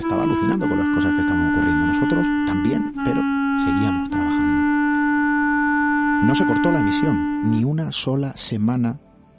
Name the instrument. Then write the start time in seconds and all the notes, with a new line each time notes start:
clarinet
0.00 E4
0.58 D4
2.94 C#4
4.09 D4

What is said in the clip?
estaba alucinando con las cosas que estaban ocurriendo. Nosotros también, pero seguíamos trabajando. No se cortó la emisión, ni una sola semana,